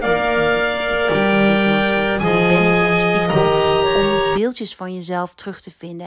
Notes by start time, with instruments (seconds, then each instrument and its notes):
0.00 double bass A#3, clarinet A#4 D5, oboe F5
1.12 double bass G3, oboe G5
2.19 double bass F3, clarinet G#4 D#5, oboe G#5
3.29 double bass D#3, clarinet G4, oboe A#5
3.83 clarinet C#5